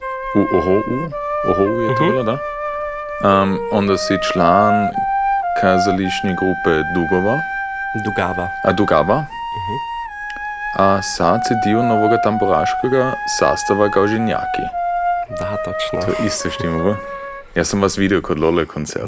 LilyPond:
\new Staff \with { instrumentName = "flute" } { \time 4/4 \tempo 4 = 110 c''2 d''4 c''4 | d''2 ais'4 dis''4 | f''4 g''4 f''4 g''4~ | g''1~ |
g''4 ais''4. gis''4.~ | gis''8 fis''4 f''4 fis''4 gis''8~ | gis''2 fis''4 f''4 | dis''2 cis''2 | }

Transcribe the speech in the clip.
u Ohou, Ohou je to bilo, da? Um, onda si član kazališne grupe Dugova, Dugava. a Dugava, a sad si dio novoga tamburaškega sastava Gaužinjaki. Da, točno. To isto štimo, Ja sam vas vidio kod Lole koncerta.